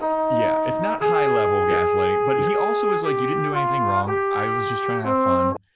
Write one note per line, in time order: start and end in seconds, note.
0.00 1.00 D#4
1.00 3.03 G#4
3.03 3.53 G4
3.53 4.04 F4
4.07 5.04 G4
5.04 5.55 C4